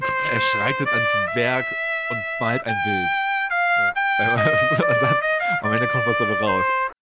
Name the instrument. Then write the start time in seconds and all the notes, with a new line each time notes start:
trumpet
0.01 C5
0.85 D5
1.27 E5
2.66 G5
3.50 F5
3.95 G5
4.36 D#5
4.81 D5
5.21 D#5
5.40 F5
5.63 D5
6.46 C5